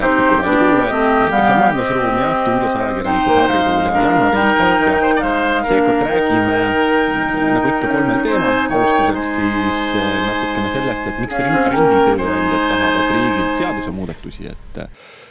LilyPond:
<<
  \new Staff \with { instrumentName = "flute" } { \time 4/4 \tempo 4 = 138 c''4 d''4 dis''4 f''4 | dis''2. g''4 | f''2 g''2 | f''2 g''2~ |
g''2. gis''4 | g''4 gis''2.~ | gis''2 f''4 g''4 | gis''1 | }
  \new Staff \with { instrumentName = "oboe" } { \time 4/4 g'1~ | g'2. c''4~ | c''4 ais'2~ ais'8 c''16 d''16 | c''4 ais'2.~ |
ais'2. c''4 | cis''4 c''2.~ | c''2 gis'4 ais'4 | c''1 | }
  \new Staff \with { instrumentName = "clarinet" } { \time 4/4 dis'4 d'4 c'4 b4 | c'2. dis'4~ | dis'4 d'4 dis'2~ | dis'4 d'4 dis'2~ |
dis'1~ | dis'1~ | dis'2 cis'2 | dis'1 | }
  \new Staff \with { instrumentName = "bassoon" } { \time 4/4 c'4 b4 a4 g4 | c'2.~ c'8 ais8 | gis2 g8 f8 dis4 | gis4 ais4 dis2~ |
dis4 dis'4 cis'4 c'4 | dis4 gis2.~ | gis2 cis'8 c'8 ais4 | gis1 | }
>>